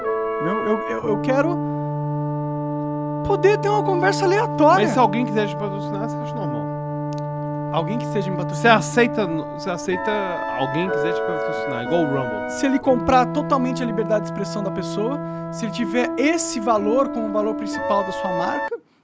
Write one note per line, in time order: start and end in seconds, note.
0.00 0.98 A3
0.00 1.02 E4
0.00 10.86 A4
0.00 1.00 C#5
1.00 8.89 D3
1.00 9.90 D4
1.00 9.85 F#5
8.89 9.87 D4
9.90 10.84 C#4
9.90 11.84 E4
9.90 10.87 A5
10.84 11.83 A3
10.84 11.84 C#5
10.84 12.83 F#5
11.84 12.83 B3
11.84 12.82 D#4
11.84 17.74 B4
12.83 15.78 E3
12.83 18.68 E4
12.83 17.72 G#5
15.78 16.77 E4
16.78 17.76 D4
17.72 18.68 C#4
17.72 18.68 C#5
17.72 18.68 A5